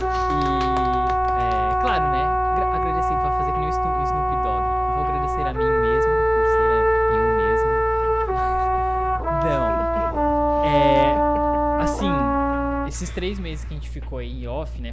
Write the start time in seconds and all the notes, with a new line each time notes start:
0.00 F#4
5.54 A4
8.27 F#4
9.23 E4
10.13 D4
11.99 C#4